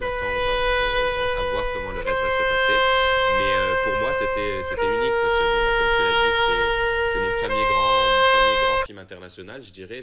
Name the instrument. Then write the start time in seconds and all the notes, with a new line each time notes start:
oboe
0.01 B4
2.05 C5
4.77 A#4
7.48 C5